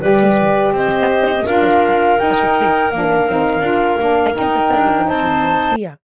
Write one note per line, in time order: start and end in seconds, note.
0.00 0.72 G3
0.00 1.45 G4
0.00 0.72 B4
0.00 0.73 D5
0.72 1.44 C4
0.72 1.44 C5
0.72 1.46 D#5
1.44 2.19 D4
1.44 2.17 F4
1.44 5.06 A#4
1.44 2.19 F5
2.18 2.90 D#4
2.18 2.91 D#4
2.18 2.91 G5
2.91 3.27 A#3
2.91 3.29 D4
2.91 4.35 F5
3.27 3.60 C4
3.27 3.62 D#4
3.60 3.96 D4
3.60 3.98 F4
3.99 4.36 A#3
3.99 4.32 D4
4.32 5.76 D#4
4.32 4.72 D#4
4.32 5.08 G5
4.72 5.08 D4
5.07 5.76 C4
5.07 5.76 C5
5.07 5.76 A5